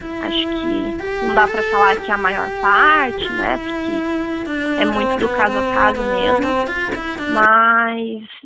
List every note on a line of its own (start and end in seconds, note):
0.00 0.99 E4
0.99 1.47 G4
1.47 1.97 A4
1.97 3.21 G4
3.24 3.47 F4
3.47 4.46 E4
4.46 4.93 D4
4.93 5.18 C4
5.23 5.47 B3
5.47 5.95 C4
5.95 6.42 B3
6.42 6.67 C4
6.67 6.92 F4
6.95 7.18 E4
7.18 7.43 D4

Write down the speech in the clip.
Acho que não dá para falar que é a maior parte, né? Porque é muito do caso a caso mesmo. Mas